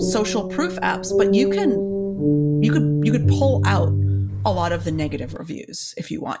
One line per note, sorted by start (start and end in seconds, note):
0.00 1.09 F#3
1.09 2.17 G3
2.17 3.22 D3
3.22 4.31 G2